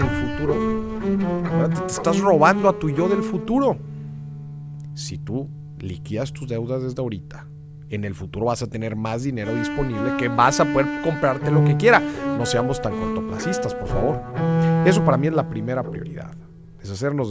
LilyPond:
\new Staff \with { instrumentName = "double bass" } { \time 4/4 \tempo 4 = 121 d'4 a4 g8 f8 e8 fis8 | g4 gis4 a4 d4~ | d1~ | d1~ |
d2. d'4 | cis'4 d'2 d4 | d'8 cis'8 b4 a4 b4 | b,4 e2. | }